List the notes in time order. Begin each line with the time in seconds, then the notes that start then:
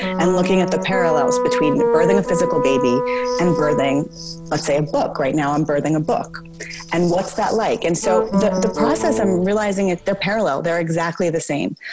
0.00 F#3
0.89 B3
1.76 A#3
2.24 B3
4.02 E3
8.01 A3
8.31 G3
8.48 F#3
8.74 D3
8.95 A2